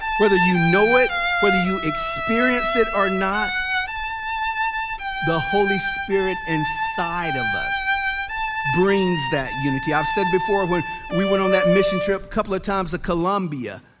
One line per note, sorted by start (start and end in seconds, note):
0.00 0.54 A5
0.54 1.09 G5
1.09 1.64 F5
1.64 3.31 E5
3.33 3.87 F#5
3.87 4.98 A5
4.98 6.09 G5
6.10 7.21 A5
7.21 8.28 G5
8.28 8.84 A5
8.87 9.42 A#5
9.44 11.10 A5
11.10 12.21 D5